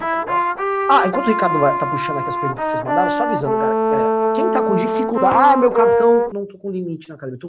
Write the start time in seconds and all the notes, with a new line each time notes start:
0.00 E4
0.27 F4
0.58 G4
1.13 F4
2.57 D#4
2.86 D4
3.45 A3
5.14 C4
5.71 A#3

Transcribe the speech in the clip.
Vamos lá. Ah, enquanto o Ricardo vai, tá puxando aqui as perguntas que vocês mandaram, só avisando, galera, quem tá com dificuldade, ah, meu cartão, não tô com limite na academia, tô